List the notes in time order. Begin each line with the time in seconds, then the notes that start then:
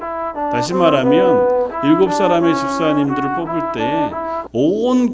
0.00 E4
0.34 D4
0.69 C4
1.01 B3
1.70 E4
2.05 D4
2.39 C#4
3.08 F#4
3.46 E4
3.77 D4
4.10 E4